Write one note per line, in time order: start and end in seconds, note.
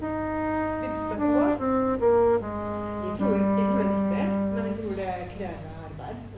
0.00 1.18 D#4
1.18 1.58 D4
1.58 1.98 C4
1.99 2.39 A#3
2.40 3.18 G#3
3.18 4.78 G3